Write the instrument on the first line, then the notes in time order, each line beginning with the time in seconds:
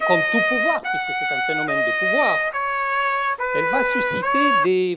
trumpet
0.00 D#5
0.83 F#5
1.67 D#5
2.52 C#5
3.38 B4
4.22 C#5